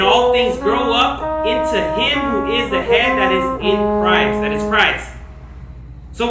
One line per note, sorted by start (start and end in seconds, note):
0.00 0.58 B3
0.58 1.18 C#4
1.20 2.10 D#4
2.11 2.68 C#4
2.68 2.83 C4
2.84 2.99 A#3
3.00 3.60 C4
3.61 4.81 G#3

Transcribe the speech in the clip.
all things grow up into him who is the head that is in Christ, that is Christ. So